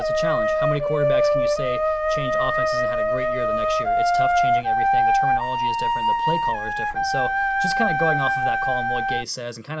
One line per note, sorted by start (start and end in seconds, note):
0.00 0.77 D#5
0.78 1.55 D5
1.55 3.84 D#5
3.84 4.60 F5
4.63 5.38 G5
5.38 6.53 A#5
6.53 6.91 G#5
6.94 9.23 G5